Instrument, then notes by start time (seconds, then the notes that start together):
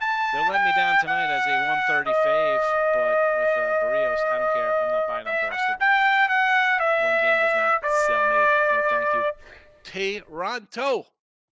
trumpet
0.00 A5
0.53 G5
1.06 F#5
2.05 D#5
5.25 E5
5.51 F#5
5.79 G5
6.28 F#5
6.79 E5
7.83 D5